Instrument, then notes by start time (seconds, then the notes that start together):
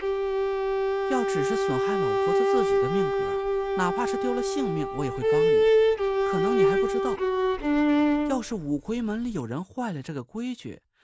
violin
0.00 G4
5.20 A4
5.97 G4
7.18 F#4
7.61 D4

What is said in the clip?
要只是损害老婆子自己的命格，哪怕是丢了性命，我也会帮你。可能你还不知道，要是五魁门里有人坏了这个规矩，